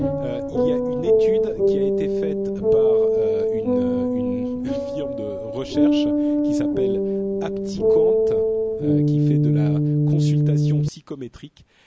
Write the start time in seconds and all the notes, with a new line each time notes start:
0.00 C#4
0.54 B3
1.04 A3
1.58 G3
2.61 A3
3.64 B3
4.66 C#4
5.73 D4
6.73 G3
7.79 A3
8.80 D3